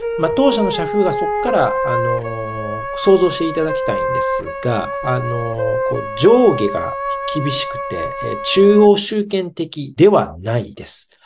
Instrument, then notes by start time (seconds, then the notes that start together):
flute
0.00 A#4
0.73 G#4
1.46 C5
2.22 C#5
3.67 C5
4.44 C#5
5.57 C5
5.93 C#5